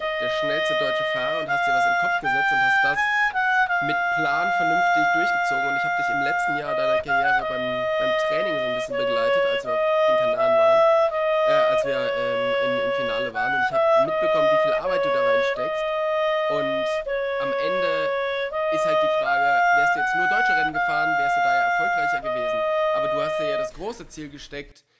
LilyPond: \new Staff \with { instrumentName = "clarinet" } { \time 4/4 \tempo 4 = 81 dis''2 f''4 g''4 | gis''8 fis''8 f''2.~ | f''4 dis''8 f''16 fis''16 dis''2 | cis''4 dis''4 e''4 dis''4 |
cis''2 fis''8 e''8 dis''4 | cis''4 dis''2 cis''4~ | cis''4 dis''4 f''4 fis''4 | f''2 dis''2 | }